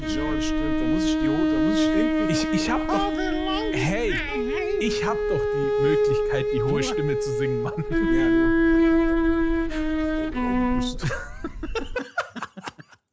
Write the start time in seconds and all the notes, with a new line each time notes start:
0.00 D#4
4.28 G#4
7.90 E4
9.69 D#4
10.33 B3